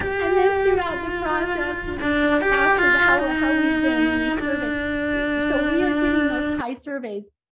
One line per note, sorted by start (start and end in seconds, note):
0.00 0.77 G4
0.77 1.97 F4
2.01 2.41 D4
2.41 2.78 G4
2.78 3.18 F4
3.18 4.38 D#4
4.39 6.59 D4